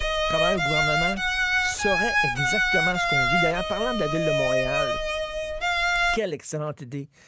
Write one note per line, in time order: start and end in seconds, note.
0.00 0.57 D#5
0.57 1.16 F5
1.16 1.75 F#5
1.78 2.35 G#5
2.35 2.94 F#5
2.94 3.52 F5
3.55 5.60 D#5
5.60 6.17 F5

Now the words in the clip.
travaillent au gouvernement sauraient exactement ce qu'on vit. D'ailleurs, parlant de la ville de Montréal, quelle excellente idée.